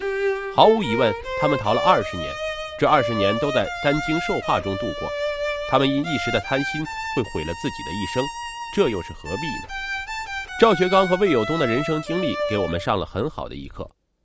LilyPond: \new Staff \with { instrumentName = "violin" } { \time 4/4 \tempo 4 = 149 g'4. a'8 ais'4 c''4 | d''4 dis''2 d''4~ | d''8 dis''8 f''2 dis''8 d''8~ | d''2. f''4 |
g''4 a''4 ais''2~ | ais''2. a''4 | g''4 a''8 g''8 fis''2 | e''2 d''2 | }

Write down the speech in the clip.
毫无疑问，他们逃了二十年，这二十年都在担惊受怕中度过。他们因一时的贪心会毁了自己的一生，这又是何必呢？赵学刚和魏有东的人生经历给我们上了很好的一课，